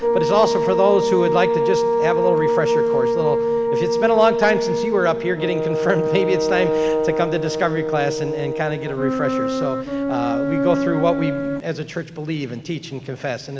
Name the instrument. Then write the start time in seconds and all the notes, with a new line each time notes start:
bassoon
0.00 A#3
5.36 D#3
8.95 C4
9.85 C#4